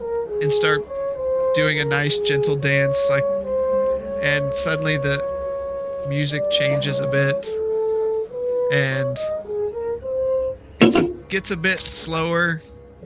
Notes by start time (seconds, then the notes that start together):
0.00 A#4
0.26 G#4
0.87 C#5
1.15 C5
1.72 A#4
2.02 G#4
2.59 C#5
3.43 C5
4.00 C#5
6.30 D5
6.85 C#5
7.43 A4
8.30 B4
8.89 C#5
9.15 D#5
9.45 G#4
9.72 A#4
10.02 C5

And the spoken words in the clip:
and start doing a nice gentle dance, like, and suddenly the music changes a bit, and gets a, gets a bit slower,